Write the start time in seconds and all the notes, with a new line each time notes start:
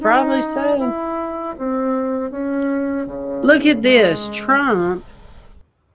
0.00 D#4
0.79 E4
1.58 C4
2.30 C#4
3.06 C#3
3.82 G#3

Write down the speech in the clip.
Probably so. Look at this Trump